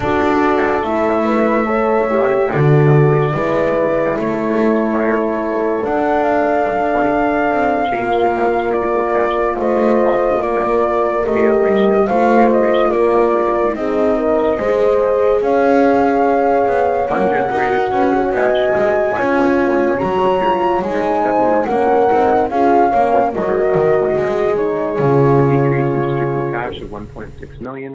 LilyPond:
<<
  \new Staff \with { instrumentName = "flute" } { \time 4/4 \tempo 4 = 72 d''4 e''2 d''4~ | d''4 cis''2 fis''8 f''8~ | f''2~ f''8 d''4 dis''8~ | dis''8 d''4 dis''4 f''8 dis''8 d''8~ |
d''8 dis''2 f''4.~ | f''8 fis''4. gis''2 | ais''4 gis''4 fis''4 f''4 | dis''4. cis''2~ cis''8 | }
  \new Staff \with { instrumentName = "horn" } { \time 4/4 a'4. b'8 cis''4 a'4 | b'4 a'2.~ | a'4. ais'2 c''8~ | c''8 ais'2 c''4 ais'8~ |
ais'8 gis'8 ais'8 c''4 cis''4.~ | cis''4 ais'8 b'16 cis''16 dis''4 cis''4~ | cis''4. c''8 ais'4 gis'8 cis''8 | ais'4 gis'2. | }
  \new Staff \with { instrumentName = "horn" } { \time 4/4 fis'4 e'4 a'8 g'8 fis'4 | e'2. d'4~ | d'4. f'2~ f'8~ | f'4. g'4 f'4.~ |
f'8 dis'4 gis'2~ gis'8~ | gis'8 cis'8 fis'2 f'4 | fis'8 f'8 dis'4 cis'8 dis'8 f'8 cis'8 | fis'4. dis'8 f'2 | }
  \new Staff \with { instrumentName = "double bass" } { \time 4/4 d'4 a2 d4 | gis4 a2 d'4~ | d'4 c'8 ais2 a8~ | a8 ais4 a8 g8 a4 ais8~ |
ais8 c'4 gis4 cis'4. | b8 ais8 dis'8 cis'8 b8 gis8 cis'4 | fis4 gis4 ais8 c'8 cis'8 ais8 | fis8 dis8 gis4 cis2 | }
>>